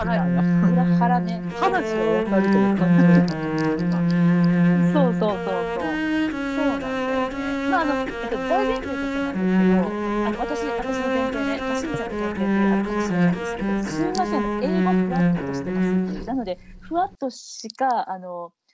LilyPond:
\new Staff \with { instrumentName = "cello" } { \time 4/4 \tempo 4 = 119 f2. ais8 a8~ | a8 g4 f4 dis4 f8~ | f2~ f8 ais4 dis'8~ | dis'8 cis'4 c'4 cis'4 c'8 |
ais8 c'4 cis'4 fis4 gis8~ | gis8 ais4 c'4 cis'8 c'8 ais8 | gis8 g4 gis8 f8 ais8 g8 dis8 | gis4 fis4 f8 cis8 fis4 | }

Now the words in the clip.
腹やな。裏腹ね。話はわかるけど感情がわからんってことか。そうそうそうそう。そうなんだよね。まああのえっと大前提としてなんですけど、あの私私の前提ね、まあしんちゃんの前提であるかもしれないんですけど、すみません英語ふわっとしてますっていう。なのでふわっとしかあの